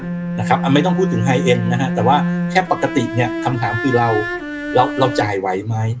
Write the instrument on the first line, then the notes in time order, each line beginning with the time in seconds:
cello
0.00 F3
2.66 E4
3.54 F4
4.39 D4